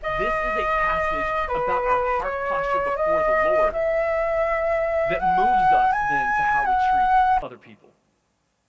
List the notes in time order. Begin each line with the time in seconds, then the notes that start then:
0.02 D#5
1.47 B4
2.23 C#5
2.96 D#5
3.72 E5
5.19 F#5
5.92 G#5
6.65 F#5